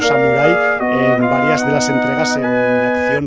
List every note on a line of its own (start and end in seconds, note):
0.00 0.79 A#3
0.00 0.40 A#4
0.00 0.79 D5
0.00 0.79 F5
0.42 0.79 G#4
0.79 3.19 B3
0.79 1.19 F#4
0.79 1.19 D#5
0.79 3.19 D#5
1.20 1.60 F4
1.20 1.57 F5
1.57 2.40 D#4
1.57 2.37 F#5
2.41 3.19 B4
2.41 3.19 G#5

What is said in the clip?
samurái, en varias de las entregas en acción